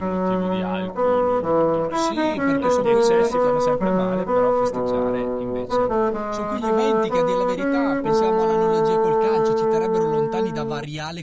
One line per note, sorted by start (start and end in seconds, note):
0.00 0.92 F#3
0.94 1.42 B3
1.42 1.89 E3
1.90 2.14 E4
2.15 2.36 D#4
2.36 2.60 C#4
2.60 2.83 B3
2.83 3.29 A#3
3.29 3.77 B3
3.79 4.25 F#3
4.25 4.71 B3
4.71 5.65 B2
5.69 5.88 B3
5.88 6.12 A3
6.13 6.60 G#3
6.61 7.08 A3
7.08 7.56 B3
7.56 8.03 C#4
8.03 10.84 A3